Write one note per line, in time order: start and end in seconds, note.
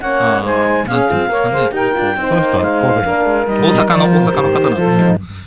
0.00 0.41 A#3
0.00 0.43 C#4
0.00 0.43 C#5
0.00 0.43 F#5
0.41 0.85 G#3
0.41 0.86 D#4
0.41 0.87 C5
0.41 0.86 G#5
0.86 1.09 C#4
0.86 1.29 G#4
0.86 1.73 F5
1.09 1.30 C4
1.09 1.28 F4
1.28 1.71 A#3
1.28 1.49 A#4
1.28 1.51 C#5
1.51 1.71 G#4
1.51 1.73 C5
1.71 1.93 D#4
1.71 1.92 G4
1.71 2.17 A#4
1.71 2.59 G5
1.93 2.16 D4
1.93 2.14 F4
2.16 2.37 C4
2.16 3.03 D#4
2.16 3.03 C5
2.38 2.59 A#3
2.60 3.03 G#3
2.60 3.47 F5
3.03 3.25 A#3
3.03 3.46 D4
3.03 4.76 A#4
3.25 3.46 G#3
3.46 3.87 G3
3.46 3.91 D#4
3.46 3.87 D#5
3.87 4.31 F3
3.87 4.31 F4
3.87 4.09 D5
4.09 5.17 C5
4.31 4.76 D#3
4.31 4.74 G4
4.76 5.17 F3
4.76 4.97 F4
4.76 5.17 A4
4.97 5.17 D#4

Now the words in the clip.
あーなんていうんですかね、こその人は神戸のう、大阪の、大阪の方なんですけど